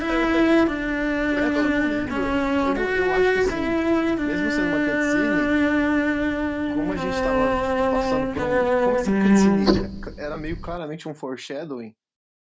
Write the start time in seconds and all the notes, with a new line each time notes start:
0.00 E4
0.67 D4
2.10 C#4
2.76 F#4
3.49 E4
4.17 D4
6.95 C4
8.37 B3
9.04 G3